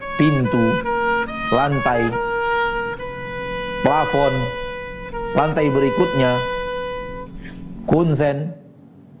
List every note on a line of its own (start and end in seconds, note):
0.00 0.43 C#5
0.43 0.84 B4
0.84 1.27 A#4
1.27 1.69 D#5
1.70 1.92 C#5
1.92 2.10 G#4
2.10 2.96 A#4
2.98 5.12 B4
5.12 5.55 A#4
5.55 7.26 B4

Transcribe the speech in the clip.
pintu, lantai, plafon, lantai berikutnya, kunsen.